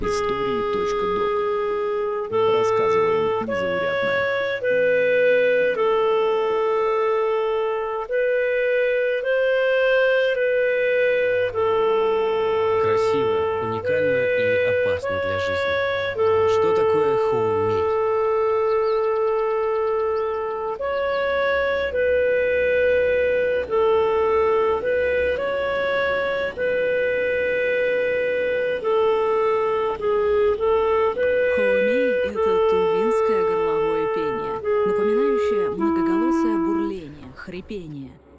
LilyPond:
\new Staff \with { instrumentName = "clarinet" } { \time 4/4 \tempo 4 = 52 gis'2 a'4 cis''4 | b'4 a'2 b'4 | c''4 b'4 a'2 | b'4 cis''4 a'2~ |
a'2 cis''4 b'4~ | b'8 a'4 b'8 cis''4 b'4~ | b'4 a'4 gis'8 a'8 b'4 | a'2 gis'4 e'4 | }